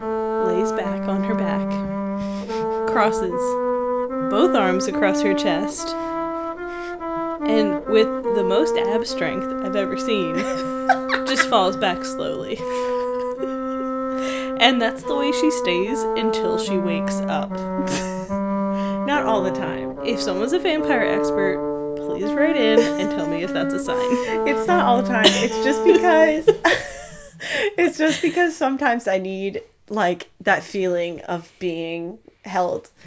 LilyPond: \new Staff \with { instrumentName = "bassoon" } { \time 4/4 \tempo 4 = 73 a4 g2 a4 | b4 c'4 d'4 e'4 | f'8 e'8 d'8 c'8 ais4 c'4~ | c'2.~ c'16 b8.~ |
b16 c'2 b4 a8.~ | a16 g4 fis4 g4 c8.~ | c16 cis4 d4.~ d16 d'4~ | d'8 cis'8 b8 a8 g4 a4 | }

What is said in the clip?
lays back on her back, crosses both arms across her chest, and with the most ab strength I've ever seen, just falls back slowly. And that's the way she stays until she wakes up. Not all the time. If someone's a vampire expert, please write in and tell me if that's a sign. It's not all the time. It's just because it's just because sometimes I need like that feeling of being held